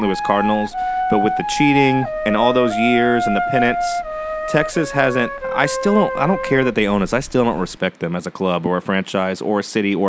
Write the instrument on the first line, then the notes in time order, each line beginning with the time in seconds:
flute
0.00 G#5
0.70 F#5
1.38 G#5
2.03 D#5
2.69 F5
4.03 D#5
4.73 C#5
5.40 C5